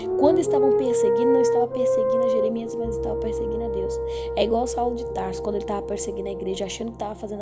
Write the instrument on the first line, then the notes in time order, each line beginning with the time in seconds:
horn
0.00 F#4
0.42 G#4
0.83 A#4
1.70 C5
2.55 A#4